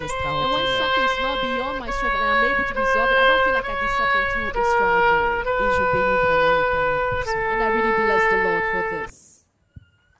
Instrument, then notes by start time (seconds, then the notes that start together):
oboe
0.00 C5
1.86 C#5
2.74 C5
3.62 C#5
4.54 A#4
5.45 B4
7.25 A4